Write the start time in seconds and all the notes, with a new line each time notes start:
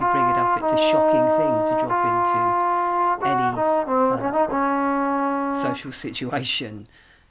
0.00 F4
0.60 D#4
1.89 F4
3.21 F#4
3.56 D#4
3.86 C4
4.19 C#4
4.32 D#4
4.50 C#4